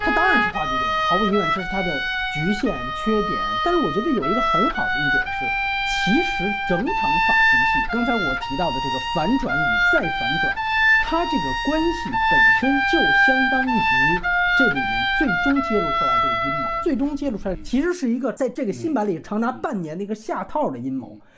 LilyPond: \new Staff \with { instrumentName = "oboe" } { \time 4/4 \tempo 4 = 114 gis'4 dis''4. e''8 fis''4~ | fis''4 dis''2. | e''4 fis''4 g''2~ | g''4 a''2 f''4 |
ais''2 f''4 g''4 | a''4 ais''2 a''4 | g''2 a''4 f''4 | g''4 f''8 e''2~ e''8 | }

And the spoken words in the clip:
它当然是话剧电影，毫无疑问，这是它的局限缺点。但是我觉得有一个很好的一点是，其实整场法庭戏，刚才我提到的这个反转与再反转，它这个关系本身就相当于。这里面最终揭露出来这个阴谋，最终揭露出来其实是一个在这个新版里长达半年的一个下套的阴谋。